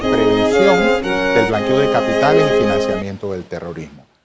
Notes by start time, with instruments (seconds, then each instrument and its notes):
0.00 tuba C4, horn D#4, violin G#4 D#5
0.51 tuba C#4, horn C#4, violin F5
0.77 horn C4
0.98 tuba F#3, horn C#4, violin A#4 F#5
1.51 tuba G#3, horn C4, violin G#4 D#5